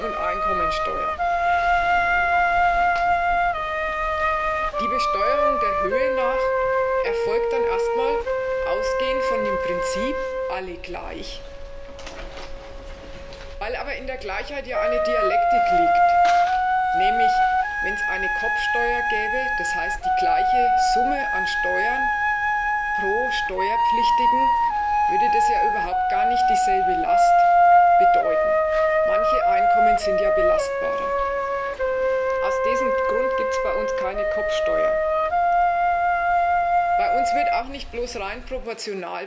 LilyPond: \new Staff \with { instrumentName = "flute" } { \time 4/4 \tempo 4 = 51 dis''4 f''2 dis''4 | d''4 c''4 ais'4 c''4~ | c''4 cis''2.~ | cis''8 dis''8 f''4 fis''4 gis''4~ |
gis''4 fis''4 gis''2 | ais''4 gis''4 fis''4 f''4 | dis''4 f''8 dis''8 cis''4 c''4~ | c''4 dis''4 f''2 | }